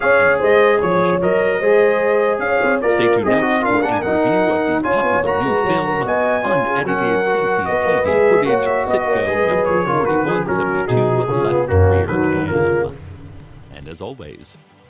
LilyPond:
<<
  \new Staff \with { instrumentName = "trumpet" } { \time 4/4 \tempo 4 = 149 f''4 dis''4 cis''4 dis''4~ | dis''2 f''4 d''4 | dis''4 f''8 fis''16 gis''16 fis''2 | gis''4 ais''2 gis''4~ |
gis''4 fis''2 dis''4 | e''4 fis''8 e''8 dis''2 | cis''4 b'4 ais'4 gis'4~ | gis'4 fis'4 b'4 ais'4 | }
  \new Staff \with { instrumentName = "horn" } { \time 4/4 cis''4 c''4 cis''2 | c''2 cis''4 f'4 | dis'4 ais'2. | cis''4. b'8 cis''8 ais'8 dis''4 |
cis''8 gis'8 ais'2 b'4~ | b'4 cis''4 dis''8 cis''8 b'4~ | b'8 ais'4 gis'8 fis'2 | f'4 cis'4 fis'4 f'4 | }
  \new Staff \with { instrumentName = "trombone" } { \time 4/4 gis'2. ais'4 | gis'2. ais'4 | gis'8 fis'8 f'8 d'8 dis'2 | f'4 fis'2. |
f'4 cis'4 fis'2 | gis'4 fis'2 gis'4~ | gis'8 f'8 fis'8 gis'8 cis'4 dis'4 | cis'8 b8 ais4 fis4 ais4 | }
  \new Staff \with { instrumentName = "tuba" } { \time 4/4 cis'4 gis4 f4 fis4 | gis2 cis'8 c'8 ais4 | c'4 d'8 ais8 dis'2 | cis'8 b8 ais8 gis8 fis4 b4 |
cis'4 fis2 b8 ais8 | gis4 ais4 b8 ais8 gis8 fis8 | f8 cis8 dis8 f8 fis4 b,4 | cis4 fis,4 dis4 cis4 | }
>>